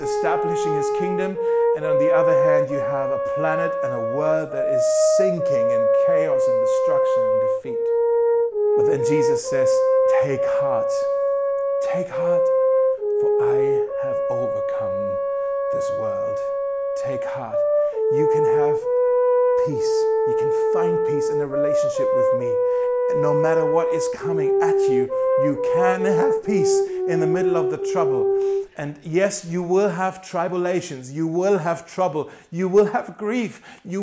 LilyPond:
\new Staff \with { instrumentName = "horn" } { \time 4/4 \tempo 4 = 67 gis'4. ais'8 c''4 cis''4~ | cis''4 dis''4 cis''4 c''4~ | c''8 ais'4 gis'8 ais'8 c''4 cis''8~ | cis''4. c''4 gis'4 cis''8~ |
cis''2.~ cis''8 d''8 | a'4 b'4 a'2 | d''8 c''8 b'2 g'4 | c''8 b'8 a'8 g'8 fis'4 g'4 | }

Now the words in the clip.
establishing his kingdom. And on the other hand, you have a planet and a world that is sinking in chaos and destruction and defeat. But then Jesus says, Take heart, take heart, for I have overcome this world. Take heart. You can have peace. You can find peace in a relationship with me. No matter what is coming at you, you can have peace in the middle of the trouble. And yes, you will have tribulations, you will have trouble, you will have grief, you